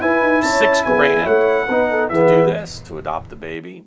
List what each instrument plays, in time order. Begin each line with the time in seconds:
0.00 trombone E4, tuba E4, horn B4, trumpet G#5
0.21 tuba D#4
0.42 tuba C#4, horn C#5, trumpet A5
0.84 tuba B3, horn G#4, trumpet G#5
1.23 tuba A3, horn C#5, trumpet F#5
1.68 tuba B3, trombone D#4, horn B4
1.90 horn A4
2.09 tuba E3, trombone B3, horn G#4, trumpet E5